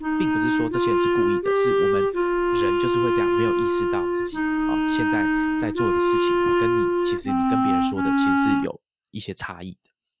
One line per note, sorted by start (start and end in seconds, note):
0.00 0.70 D#4
0.70 1.42 F4
1.42 2.13 G4
2.13 4.30 F4
4.32 5.74 D#4
5.74 7.19 F4
7.24 7.93 C4
7.93 8.65 C#4